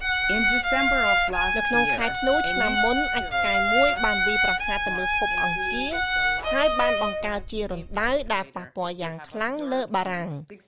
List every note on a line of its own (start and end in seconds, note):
0.00 0.63 F#5
0.63 1.29 F5
1.32 1.98 G#5
2.00 3.31 F#5
3.31 3.96 F5
3.96 4.59 F#5
4.59 5.91 G#5
5.92 6.41 F#5
6.43 7.26 D#5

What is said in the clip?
In December of last នៅក្នុងខែធ្នូឆ្នាំមុនអាចផ្កាយមួយបានវាយប្រហារទៅលើភពអង្គារ ហើយបានបង្កើតជារណ្ដៅដែលប៉ះពាល់យ៉ាងខ្លាំងលើបារាំង